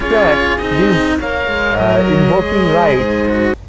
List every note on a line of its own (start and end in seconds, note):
0.00 0.57 C#4
0.00 0.59 F4
0.00 1.15 G#4
0.00 0.58 C#5
0.58 1.18 C4
0.58 1.19 D#4
0.58 1.17 D#5
1.18 1.47 A#3
1.18 2.38 A#4
1.18 2.95 C#5
1.18 1.78 F5
1.47 1.77 G#3
1.78 2.36 F#3
1.78 3.54 D#5
2.36 2.96 G#3
2.36 3.27 G#4
2.95 3.54 G#2
2.95 3.54 C5
3.28 3.54 F#4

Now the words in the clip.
that, these uh, invoking rights,